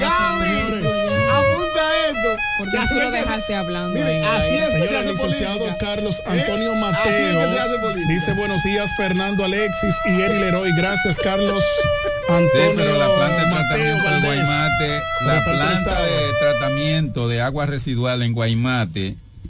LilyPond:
\new Staff \with { instrumentName = "violin" } { \time 4/4 \tempo 4 = 113 e''4. dis''8 cis''4 dis''4 | e''8 gis''8 fis''4 dis''2~ | dis''1 | e''2. gis''4~ |
gis''2 e''2 | fis''4 d''2 c''4 | d''4 e''8 f''8 g''4 f''4 | e''2 d''2 | }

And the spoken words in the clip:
Gaby, señores. apunta esto. Porque que tú así lo dejaste hablando Miren, el así es que se hace licenciado política. Carlos ¿Eh? Antonio Así es Mateo. que se hace política. Dice buenos días Fernando Alexis y Eri Leroy. Gracias Carlos Antonio Sí, pero la planta de Mateo tratamiento Valdés, Guaymate, la planta conectado. de tratamiento de agua residual en Guaymate